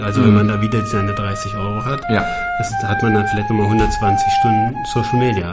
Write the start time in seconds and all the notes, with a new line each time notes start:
0.00 D#5
2.02 F5
2.71 G5
3.38 G#5
4.02 G5
4.73 G#5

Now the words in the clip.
Also wenn man da wieder seine 30 Euro hat, Ja. das hat man dann vielleicht nochmal 120 Stunden Social Media.